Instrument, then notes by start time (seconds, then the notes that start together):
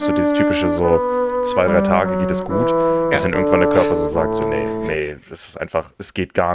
bassoon
0.00 D4
0.81 B3
1.64 G3
2.02 F#3
2.47 E3
3.31 D3
4.11 A2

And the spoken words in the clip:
so dieses typische so, zwei, drei Tage geht es gut, bis ja. dann irgendwann der Körper so sagt, so, nee, nee, es ist einfach, es geht gar